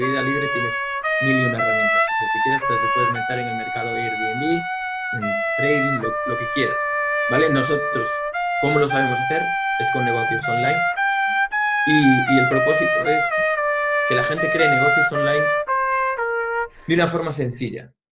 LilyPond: \new Staff \with { instrumentName = "trumpet" } { \time 4/4 \tempo 4 = 115 cis''2 dis''4 e''4 | a''4 cis''4 fis''2~ | fis''2 e''4. d''8~ | d''1 |
f''4 g''2. | f''4 g''4 gis''4 g''8 f''8 | dis''4 f''8 dis''8 d''4. dis''8 | f''4 d''4 c''4 ais'4 | }